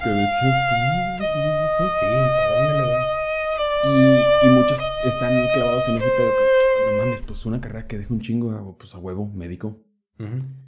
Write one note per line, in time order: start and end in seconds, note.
0.00 1.19 F5
1.19 3.58 D#5
3.58 4.78 D5
4.79 5.99 D#5
5.99 7.19 C5